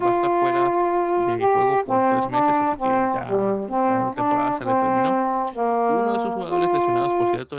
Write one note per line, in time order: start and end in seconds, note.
0.00 1.37 F4
1.37 1.84 G4
1.85 2.30 C4
2.30 2.76 D4
2.76 3.22 C4
3.24 3.69 G3
3.69 4.13 C4
4.13 4.60 D4
4.61 5.53 C4
5.53 6.45 A#3
6.46 7.38 F4